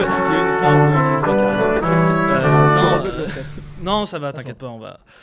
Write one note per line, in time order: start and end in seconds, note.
0.00 0.63 F#3
0.00 0.60 C#4
0.00 0.92 F#4
0.00 1.22 A4
0.60 1.23 D3
0.60 0.90 D4
0.93 1.23 C4
0.93 1.23 E4
1.22 1.53 G3
1.22 1.55 B3
1.22 1.81 D4
1.22 1.81 B4
1.55 1.83 F#3
1.55 1.83 A3
1.81 2.41 E3
1.81 2.43 G3
1.81 2.41 E4
1.81 2.42 C#5
2.41 3.01 D3
2.41 3.03 A3
2.41 3.03 F#4
2.41 3.02 D5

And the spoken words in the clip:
Il y a eu une fin où euh, ça se voit qu'il n'y a rien. Quoi. Euh, Tu non, non, ça va, t'inquiète pas, on va.